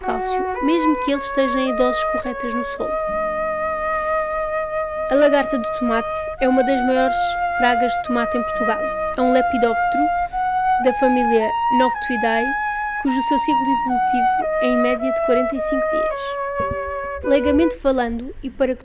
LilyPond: \new Staff \with { instrumentName = "flute" } { \time 4/4 \tempo 4 = 108 fis'4 b'4 cis''4 dis''4 | cis''4 dis''2.~ | dis''2.~ dis''8 fis''8~ | fis''8 f''2 dis''4.~ |
dis''8 f''2 fis''4 gis''8~ | gis''8 ais''4 gis''2 ais''8~ | ais''4 fis''4 dis''4 e''4 | dis''4 cis''2 b'4 | }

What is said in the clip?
cálcio, mesmo que ele esteja em doses corretas no solo. A lagarta do tomate é uma das maiores pragas de tomate em Portugal. É um lepidóptero da família Noctuidae, cujo seu ciclo evolutivo é em média de 45 dias. Legamente falando, e para que